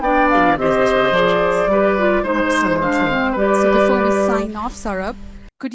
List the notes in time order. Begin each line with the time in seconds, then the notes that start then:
0.00 B3 D4 D5 G5
0.30 F5
0.56 C4 G4 C5 D#5
1.11 F3 G#4 D5
1.66 G3 G4 B4
1.98 F4
2.22 G#3 D#4 C5
2.81 D4 F5
3.09 C4
3.31 G3 G4 B4
3.37 D5